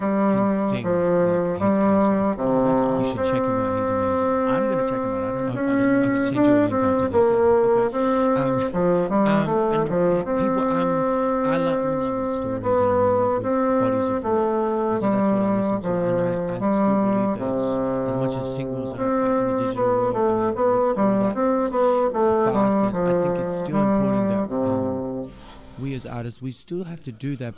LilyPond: \new Staff \with { instrumentName = "bassoon" } { \time 4/4 \tempo 4 = 76 g4 f4 g4 c4 | c'2. cis'4 | d'8 c'8 ais4 c'4 f8 g8 | a8 f8 c'2. |
b4 c'4 a4 g4 | f4 g4 c2 | c'4 b8 a8 b8 g8 c'8 b8 | a8 g8 f4 g4 c4 | }